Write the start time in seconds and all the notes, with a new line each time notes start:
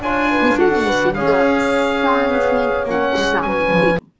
0.00 D4 F4 C#5 G#5
0.30 B4
0.58 F#4 A4 F#5
0.85 B4
1.14 C#4 G#4 C#5 F5
2.28 B3
2.84 A#3 C#4 F#5
3.16 G#3
3.42 F#3 B4 G#5
3.70 F3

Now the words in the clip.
你去旅行个三天以上，一定